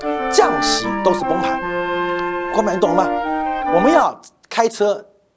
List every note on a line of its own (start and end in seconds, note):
0.00 0.18 D4
0.00 0.38 A4
0.00 1.22 D5
0.00 0.38 F#5
0.18 0.38 C4
0.38 0.59 A#3
0.38 0.78 D4
0.38 0.79 G5
0.59 0.79 A3
0.80 1.20 G3
0.80 1.00 E4
0.80 1.19 A#5
1.02 1.22 F4
1.19 1.60 C4
1.19 1.60 E4
1.19 2.83 C5
1.19 1.60 G5
1.60 2.41 F3
1.60 3.21 F4
1.60 2.82 A5
2.43 2.81 F4
2.81 3.22 D4
2.81 3.44 A#4
2.81 3.23 F5
3.21 3.61 D#4
3.21 3.63 D#4
3.21 4.03 G5
3.44 3.65 C5
3.61 4.03 B3
3.61 4.02 D4
3.61 4.03 D5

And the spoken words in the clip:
降息都是崩盘。后面你懂了吗？我们要开车